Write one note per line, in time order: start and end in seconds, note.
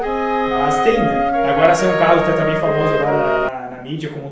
0.00 0.89 C4
0.00 1.30 G#4
0.00 1.32 D#5
0.00 0.47 G#5
0.48 0.92 F#5
0.89 1.76 C#4
0.89 1.78 F5
1.32 1.55 A#4
1.32 2.63 C#5
1.55 1.77 B4
1.77 2.63 F#3
1.77 2.62 A#4
1.77 3.49 D#5
2.62 3.49 G#3
2.62 3.05 G#4
2.62 3.06 C5
3.06 3.49 F#4
3.06 3.49 A#4